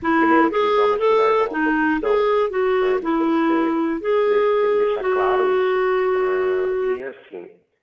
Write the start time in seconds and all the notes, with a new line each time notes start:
0.02 E4
0.50 G#4
0.98 A4
1.50 D#4
2.00 G#4
2.50 F#4
3.02 E4
4.00 G#4
5.00 F#4